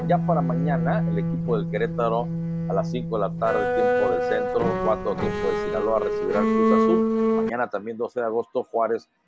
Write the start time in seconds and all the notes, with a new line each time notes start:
0.00 E3
3.45 B3
4.62 F#3
5.21 G#3
6.34 A3